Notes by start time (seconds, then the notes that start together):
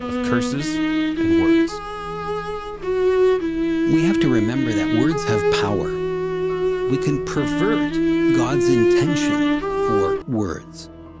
0.00 B3
0.59 D#4
1.16 E4
1.67 G#4
2.83 F#4
3.40 E4
4.54 D#4
5.10 G#4
5.68 F#4
7.35 D4
7.90 E4
8.50 F4
9.05 D4
9.60 G4